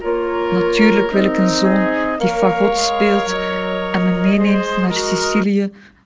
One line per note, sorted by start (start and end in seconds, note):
0.00 1.10 A#3
0.00 1.09 F4
0.00 1.63 A#4
0.00 1.11 C#5
1.09 2.18 C4
1.09 2.18 D#4
1.09 2.19 D#5
1.63 2.17 G#4
2.18 2.73 A#3
2.18 4.34 A#4
2.18 4.37 C#5
2.18 3.28 F5
2.74 3.26 G#3
3.26 4.35 F#3
3.26 5.44 D#5
4.34 5.44 G#3
4.34 4.88 G#4
4.34 4.89 C5
4.89 5.44 F#4
4.89 5.44 A#4